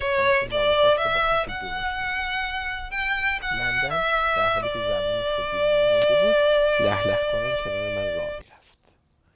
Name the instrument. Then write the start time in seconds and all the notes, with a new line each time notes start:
violin
0.00 C#5
0.51 D5
0.97 E5
1.48 F#5
2.90 G5
3.42 F#5
3.90 E5
4.62 D5